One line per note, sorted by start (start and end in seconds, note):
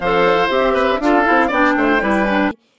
0.00 0.48 F3
0.00 0.49 A4
0.00 0.73 C5
0.00 0.49 F5
0.49 0.99 C4
0.49 0.99 G4
0.49 1.00 E5
0.73 0.98 B4
0.99 1.24 D4
0.99 1.24 F4
0.99 1.47 A4
0.99 1.51 F5
1.24 1.50 C4
1.24 1.49 E4
1.47 1.76 B3
1.47 2.00 D4
1.47 1.72 D5
1.47 2.51 G5
1.76 2.01 A3
1.76 2.02 C5
2.00 2.51 G3
2.00 2.25 E4
2.00 2.51 B4
2.28 2.51 D4